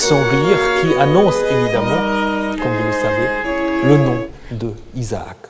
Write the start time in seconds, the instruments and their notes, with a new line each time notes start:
0.00 bassoon A#3, viola F#4, oboe C#5, violin F#5
0.43 violin F5
0.85 bassoon B3, violin D#5
1.26 viola G#4, oboe B4
1.72 bassoon G3, viola D#4, oboe A#4
2.56 bassoon G#3, oboe G#4, violin C5
3.42 bassoon C#3, viola E4, violin C#5